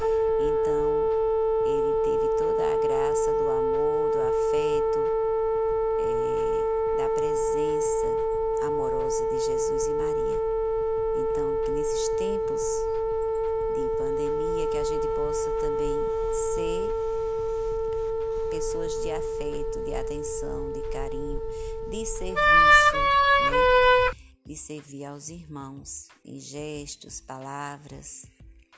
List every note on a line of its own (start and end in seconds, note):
0.00 22.35 A4
22.35 22.93 D5
22.93 23.51 C#5
23.51 24.10 B4